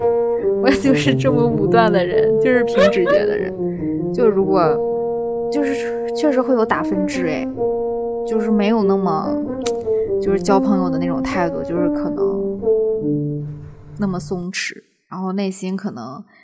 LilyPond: \new Staff \with { instrumentName = "tuba" } { \time 4/4 \tempo 4 = 143 ais4 g4 d8 c8 d8 dis8 | f4 a4 ais4. gis8 | fis8 f8 dis8 f8 g8 dis8 ais4~ | ais1 |
dis'8 d'8 c'4 ais2~ | ais4 g4 d'8 c'8 ais8 a8 | g8 f8 c'2 cis'4 | d'4 g4 a4 d4 | }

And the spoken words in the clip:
我就是这么武断的人，就是凭直觉的人。就如果就是确实会有打分制哎，就是没有那么。就是交朋友的那种态度，就是可能，嗯，那么松弛，然后内心可能